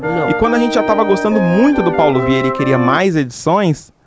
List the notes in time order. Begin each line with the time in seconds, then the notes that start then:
0.00 A#3 D4 A#4 F5
0.41 D#4 G5
0.87 D4
1.29 C4 C5 G#5
1.72 B3 D4 G4 G5
1.93 F5
2.13 C4 E5
2.57 F4 D5